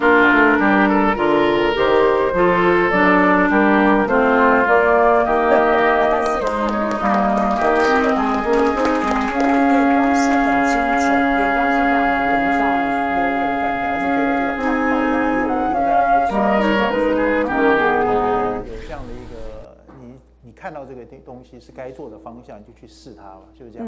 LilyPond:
<<
  \new Staff \with { instrumentName = "flute" } { \time 4/4 \tempo 4 = 103 ais'2. c''4~ | c''4 d''4 ais'4 c''4 | d''4 dis''2 c''8 cis''8 | dis''1 |
f''1~ | f''1~ | f''4 gis''4. fis''8 f''4 | dis''8 cis''8 b'4 ais'8 gis'4. | }
  \new Staff \with { instrumentName = "oboe" } { \time 4/4 f'4 g'8 a'8 ais'2 | a'2 g'4 f'4~ | f'4 g'2 dis'4~ | dis'4 g'4 gis'2~ |
gis'1~ | gis'1~ | gis'1 | ais'4. gis'8 g'4 dis'4 | }
  \new Staff \with { instrumentName = "clarinet" } { \time 4/4 d'2 f'4 g'4 | f'4 d'2 c'4 | ais2. gis4 | ais4. c'4 cis'8 dis'8 c'8 |
cis'1~ | cis'1~ | cis'4 dis'2 cis'4 | ais8 dis'16 ais16 dis'4 cis'8 b4. | }
  \new Staff \with { instrumentName = "bassoon" } { \time 4/4 ais8 a8 g4 d4 dis4 | f4 fis4 g4 a4 | ais4 dis2 gis4 | g4 dis4 gis8 ais8 c'8 gis8 |
cis'2 cis2~ | cis1 | cis'4 c'2 cis'4 | g4 gis4 dis4 gis,4 | }
>>